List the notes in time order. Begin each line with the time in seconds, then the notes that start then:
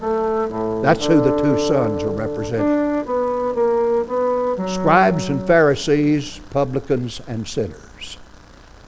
0.00 A3
0.48 A2
0.98 D3
2.56 D4
3.05 B3
3.54 A#3
4.07 B3
4.56 F#3